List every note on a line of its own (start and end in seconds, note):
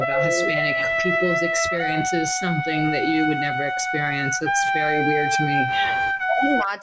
0.00 1.76 E5
1.78 4.43 F#5
4.44 6.20 G5
6.20 6.64 F#5